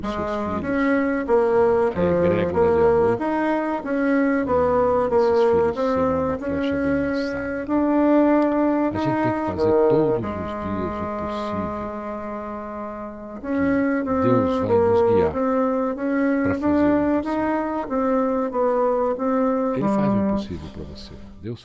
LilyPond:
\new Staff \with { instrumentName = "bassoon" } { \time 4/4 \tempo 4 = 94 gis4 cis'4 ais4 f4 | ais4 dis'4 cis'4 b4 | ais4 c'4 cis'2 | d'2 dis'4 dis4 |
gis1~ | gis4 cis'4 c'4 ais4 | c'4 cis'4 d'4 dis'4 | c'4 b4 c'4 g4 | }